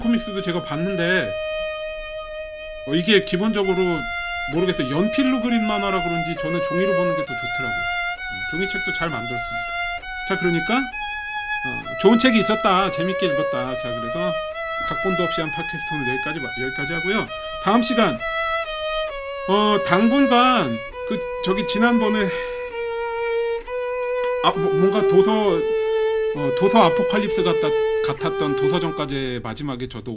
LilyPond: \new Staff \with { instrumentName = "violin" } { \time 4/4 \tempo 4 = 66 dis''1 | f''4 dis''4 f''4 cis''4 | f''4 fis''4 f''4 fis''4 | gis''4 e''4 cis''4 dis''4 |
e''4 gis''4 fis''4 dis''4 | e''8 dis''8 cis''2 b'4~ | b'4 ais'4 b'4 g'4 | a'4 b'4 a'4 g'4 | }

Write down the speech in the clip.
코믹스도 제가 봤는데 어, 이게 기본적으로 모르겠어요. 연필로 그린 만화라 그런지 저는 종이로 보는 게더 좋더라고요. 어, 종이책도 잘 만들었습니다. 자 그러니까 어, 좋은 책이 있었다. 재밌게 읽었다. 자 그래서 각본도 없이 한 팟캐스트는 여기까지 여기까지 하고요. 다음 시간 어 당분간 그 저기 지난번에 아 뭐, 뭔가 도서 어, 도서 아포칼립스 같다 같았던 도서정까지 마지막에 저도